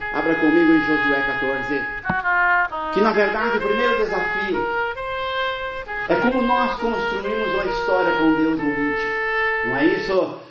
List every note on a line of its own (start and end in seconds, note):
0.00 2.02 G#4
2.03 2.22 F#4
2.22 2.68 F4
2.70 3.13 D#4
3.13 3.35 G#4
3.39 3.59 A#4
3.59 4.04 C5
4.08 4.52 G#4
4.52 4.95 A#4
4.95 5.85 C5
5.86 6.09 G#4
6.09 6.31 A#4
6.31 6.76 C5
6.78 7.23 A#4
7.23 7.66 C5
7.66 8.56 A#4
8.57 10.15 A4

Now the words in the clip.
abra comigo em Josué 14, que na verdade o primeiro desafio é como nós construímos uma história com Deus no íntimo. Não é isso